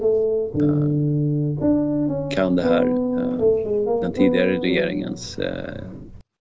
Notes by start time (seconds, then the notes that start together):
0.00 A3
0.54 D3
1.60 D4
2.08 C#4
2.62 B3
3.38 A3
3.64 G#3
3.86 A#3
4.16 B3
4.66 F#3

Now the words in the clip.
eh, kan det här eh, den tidigare regeringens eh,